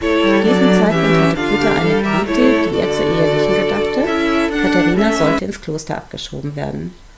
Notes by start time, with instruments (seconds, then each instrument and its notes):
0.01 cello A3, viola E4, violin A4 C#5
0.23 cello G3
0.43 cello F#3, viola D4, violin D5
0.89 cello E3, viola C#4, violin G4 E5
1.34 cello D3, viola D4, violin F4 F5
1.59 violin G4
1.81 cello G3, violin A4
2.03 viola G4, violin A#4 E5
2.24 cello A3, viola E4, violin A4 C#5
2.67 cello D3, viola F#4, violin D5
4.05 cello C#4, viola E4, violin E5
4.49 cello D4, viola D4, violin F#5
4.95 cello A3, viola C#4, violin E5
5.19 cello G#3, violin B4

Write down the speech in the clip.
Zu diesem Zeitpunkt hatte Peter eine Geliebte, die er zur ehelichen gedachte. Katharina sollte ins Kloster abgeschoben werden.